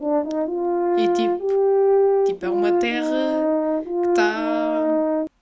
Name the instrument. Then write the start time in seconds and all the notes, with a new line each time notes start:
horn
0.00 D4
0.24 D#4
0.47 F4
1.39 G4
2.41 F4
2.88 D#4
3.84 F4
4.32 D#4